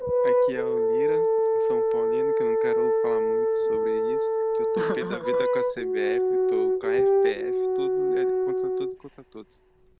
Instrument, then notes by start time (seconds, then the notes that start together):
horn
0.00 B4
0.55 A4
5.22 B4
5.76 F#4
6.82 G4
7.36 F#4